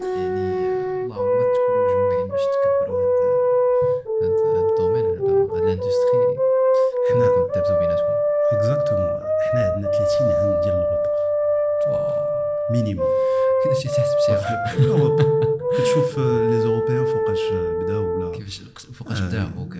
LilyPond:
\new Staff \with { instrumentName = "horn" } { \time 4/4 \tempo 4 = 104 fis'2 b'2 | cis''4 b'2 a'4~ | a'4 g'8 a'8 b'4 c''4 | b'4 d''2. |
dis''4 d''2.~ | d''2~ d''8 c''4. | d''4 f''8 a'4. b'4 | a'1 | }